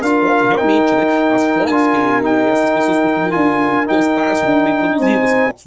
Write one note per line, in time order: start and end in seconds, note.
0.00 0.57 D4
0.00 0.58 F4
0.00 4.95 A#4
0.00 0.56 F5
0.57 1.68 D#4
0.57 1.66 G5
1.66 2.20 D4
1.66 2.22 F4
1.66 2.21 G#5
2.20 3.30 D#4
2.20 3.31 G5
3.30 3.85 D4
3.30 3.85 F4
3.30 3.86 G#5
3.85 4.40 D#4
3.85 5.51 D#4
3.85 4.98 G5
4.45 4.99 D4
4.98 5.51 C4
4.98 5.51 C5
4.98 5.51 G#5